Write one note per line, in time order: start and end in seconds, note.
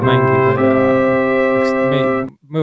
0.00 0.57 C3
0.00 0.55 E4
0.00 0.57 G4
0.00 0.57 C5
0.55 2.27 C4
0.55 2.25 G4
0.55 2.29 C5
0.55 2.27 E5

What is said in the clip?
mängida ja üks, me, me